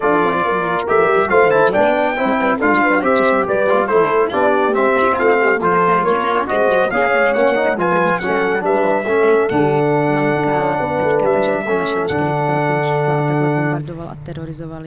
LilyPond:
<<
  \new Staff \with { instrumentName = "trumpet" } { \time 4/4 \tempo 4 = 139 d''2 e''4 f''8 a''8 | g''2 f''4 e''4 | d''4 c''4 d''4 e''4 | f''4 c''4 cis''4 dis''4 |
f''4 fis''4 gis''4 fis''4 | e''2 fis''2~ | fis''2 e''2 | fis''1 | }
  \new Staff \with { instrumentName = "horn" } { \time 4/4 a'4 ais'2 c''4 | d''4 c''8 b'8 a'8 b'8 c''4 | b'4 a'4 g'2 | f'8 g'8 a'4 ais'4 c''4 |
cis''2 b'4 a'4 | b'4 a'2.~ | a'4 b'2 a'4~ | a'1 | }
  \new Staff \with { instrumentName = "trombone" } { \time 4/4 f'2 g'4 f'8 e'8 | d'4 e'4 f'4 g'4~ | g'8 f'8 e'4 d'4 c'4~ | c'4 f'2 fis'4 |
gis'4 cis'8 dis'8 f'4 cis'4 | d'4 cis'4 d'2~ | d'2. cis'4 | d'1 | }
  \new Staff \with { instrumentName = "tuba" } { \time 4/4 d'8 c'8 ais4 a8 g8 a4 | b4 c'4 d'4 c'4 | g4 a4 b4 c'4 | a4 f4 ais4 gis8 fis8 |
cis'4 ais4 f4 fis4 | g4 a4 d2 | d'8 cis'8 b8 a8 g4 a4 | d1 | }
>>